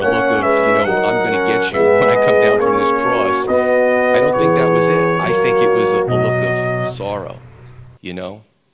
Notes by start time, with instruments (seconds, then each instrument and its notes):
0.00 tuba A#3, trombone C#4, horn C#5, trumpet F#5
0.42 tuba G#3, horn B4, trumpet E5
0.84 tuba F#3, trombone D#4, horn A#4, trumpet F#5
1.30 trombone C#4
1.71 tuba G#3, trombone B3, horn G#4, trumpet E5
2.15 trumpet D#5
2.57 tuba A#3, trombone C#4, trumpet C#5
3.02 horn F#4
3.47 tuba B3, trombone B3, trumpet D#5
4.32 tuba E3, horn G#4, trumpet C#5
5.21 tuba F#3, trombone A#3, horn F#4
6.06 tuba B2, trombone F#3, trumpet D#5